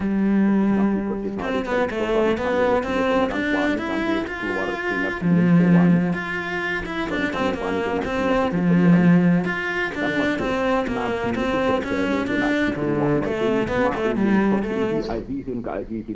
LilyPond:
\new Staff \with { instrumentName = "cello" } { \time 4/4 \tempo 4 = 127 g2. c'8 b8 | a4 b4 c'4 d'4 | e'4 f'2 f4~ | f4 f'4. e'8 d'8 c'8 |
ais4 c'4 f2 | f'4 d'4 c'4 ais4 | c'4 cis'4 d'4 d4 | a4 b8 a8 g4 a4 | }